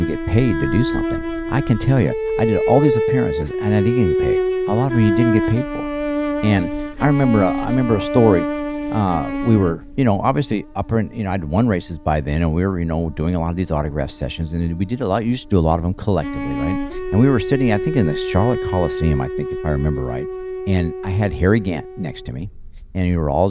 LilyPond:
\new Staff \with { instrumentName = "viola" } { \time 4/4 \tempo 4 = 86 e'2. a'4~ | a'4 fis'2 e'4 | d'2 cis'4 d'4~ | d'4 cis'4 d'2~ |
d'1~ | d'2.~ d'16 cis'8.~ | cis'16 fis'2.~ fis'8.~ | fis'1 | }